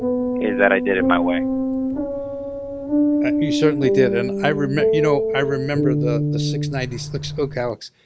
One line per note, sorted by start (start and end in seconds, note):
0.00 0.95 B3
0.99 1.94 C4
1.95 2.88 C#4
2.88 3.82 D4
3.82 4.76 G3
4.76 5.71 A3
5.75 6.70 D3